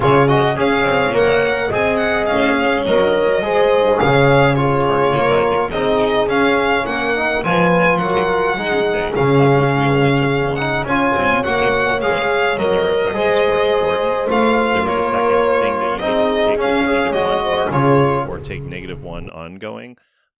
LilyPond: <<
  \new Staff \with { instrumentName = "violin" } { \time 4/4 \tempo 4 = 105 cis''8 dis''8 f''4 fis''4 gis''8 fis''8 | f''4 dis''2 f''4 | cis''2 dis''4 f''4 | fis''4 gis''4 fis''2 |
f''2~ f''8 fis''8 gis''4 | fis''4 f''4 dis''2~ | dis''4 f''4 cis''2 | dis''4 f''4 dis''4 cis''4 | }
  \new Staff \with { instrumentName = "horn" } { \time 4/4 gis'4 cis''2 dis''4~ | dis''8 cis''4. c''4 cis''4 | gis'4 ais'4 gis'2 | ais'4 b'4 ais'4 gis'4~ |
gis'2. cis''4~ | cis''2. c''4~ | c''2 ais'2 | gis'4. cis''4 c''8 gis'4 | }
  \new Staff \with { instrumentName = "trombone" } { \time 4/4 f'8 fis'8 gis'4 ais'4 gis'4~ | gis'4 ais'4 gis'2 | f'2 dis'4 cis'4~ | cis'8 dis'8 f'2 dis'4 |
cis'2~ cis'8 dis'8 f'4 | fis'4 gis'4 ais'4 gis'4~ | gis'4 f'2. | dis'4 cis'8 gis'8 fis'4 f'4 | }
  \new Staff \with { instrumentName = "double bass" } { \time 4/4 cis4 cis'8 c'8 ais4 c'4 | cis'4 fis4 gis4 cis4~ | cis4 ais4 c'4 cis'4 | ais4 f4 fis4 gis4 |
cis2. cis'8 c'8 | ais4 gis4 fis4 gis4~ | gis4 a4 ais2 | c'4 cis'4 gis4 cis4 | }
>>